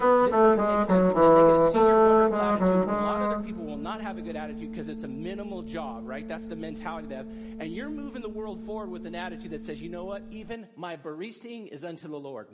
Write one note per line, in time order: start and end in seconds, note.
0.00 0.28 B3
0.31 0.57 A3
0.57 0.85 G#3
0.88 1.13 F#3
1.13 1.70 E3
1.73 2.30 A3
2.30 2.58 G#3
2.59 2.85 F#3
2.85 3.42 G#3
3.42 10.54 A3